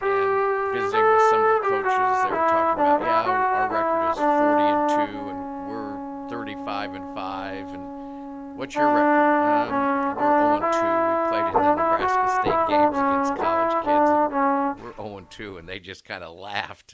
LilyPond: \new Staff \with { instrumentName = "trombone" } { \time 4/4 \tempo 4 = 130 g'2 a'4. g'8 | fis'4 e'4 d'8 e'8 fis'4 | e'4 d'2 cis'4~ | cis'1~ |
cis'2. d'4~ | d'4 cis'4 d'4 e'4~ | e'4 d'8 e'8 fis'4 e'8 d'8 | cis'4 e'4 d'4 cis'4 | }